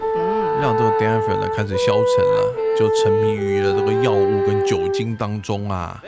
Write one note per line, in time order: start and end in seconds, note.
0.00 1.69 A4
1.70 2.54 B4
2.54 3.37 A4
3.37 5.06 G4